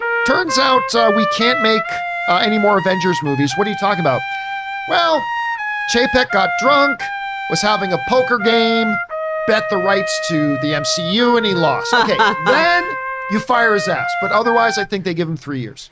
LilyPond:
\new Staff \with { instrumentName = "trumpet" } { \time 4/4 \tempo 4 = 129 ais'4 c''4 d''4 e''4 | f''2 ais''4 gis''8 g''8~ | g''2. ais''4 | gis''4. f''4. g''4~ |
g''2 f''4. dis''8~ | dis''1 | ais'2 c''2~ | c''4 dis''4 f''4 g''4 | }